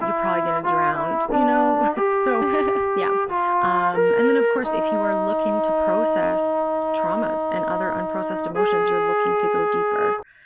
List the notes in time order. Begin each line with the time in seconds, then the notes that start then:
0.00 E4
0.64 F4
0.95 E4
1.31 D4
1.96 G4
3.28 F4
3.94 A#4
4.63 D#4
8.54 G#4